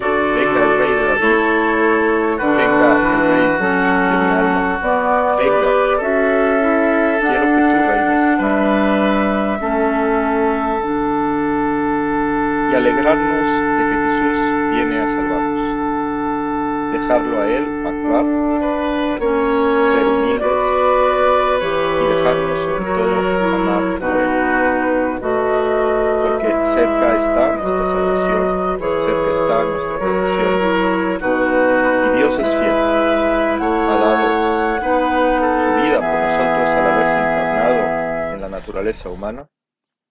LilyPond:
<<
  \new Staff \with { instrumentName = "flute" } { \time 4/4 \tempo 4 = 50 d''4 cis''4 b'4 a'4 | d''4 e''4 fis''4 e''4~ | e''4 fis''2.~ | fis''1~ |
fis''4 d''4 cis''2 | b'4 dis''4 e''4 dis''4 | cis''2 b'4 e''4 | fis''2 e''2 | }
  \new Staff \with { instrumentName = "oboe" } { \time 4/4 a'2 fis'2~ | fis'8 b'8 a'2 b'4 | a'1~ | a'2.~ a'8 b'8 |
cis''4 b'2 ais'4 | fis'4 b'2.~ | b'4 ais'4 fis'4 b'4 | cis''4 b'8 a'8 gis'2 | }
  \new Staff \with { instrumentName = "clarinet" } { \time 4/4 fis'4 e'4 d'4 cis'4 | b8 g'8 fis'8 e'8 d'2 | cis'4 d'2.~ | d'1 |
cis'4 fis'4 g'4 fis'8 e'8 | dis'4 fis'4 e'4 fis'4 | gis'4 fis'8 e'8 dis'4 e'4~ | e'4 dis'4 b2 | }
  \new Staff \with { instrumentName = "bassoon" } { \time 4/4 d4 a4 d8 e8 fis4 | b4 cis'4 d'4 g4 | a4 d2.~ | d2. d'4 |
ais4 b4 e4 fis4 | b,4 a4 gis4 fis4 | e4 fis4 b,4 gis4 | a4 b4 e2 | }
>>